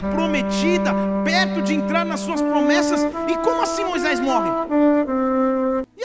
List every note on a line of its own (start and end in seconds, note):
0.01 2.33 G3
2.33 3.11 D4
3.12 3.90 E4
3.91 4.26 F4
4.26 4.65 E4
4.69 5.06 D4
5.06 5.84 C4